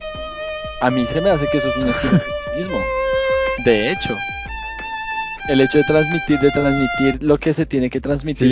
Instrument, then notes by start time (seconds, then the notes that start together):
violin
0.00 D#5
0.90 D5
2.69 C5
3.57 G5
4.48 A5
5.39 G5
6.29 F5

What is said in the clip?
a mí se me hace que eso es un estilo de sí mismo. De hecho, el hecho de transmitir, de transmitir lo que se tiene que transmitir.